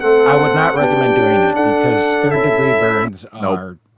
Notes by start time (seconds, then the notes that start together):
0.00 A3 C4 A4 F#5
0.76 B3 D4 G4 G5
1.17 C#4
1.54 D4 A4 F#5
2.30 C#4 E4 E5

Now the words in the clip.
I would not recommend doing it because third degree burns are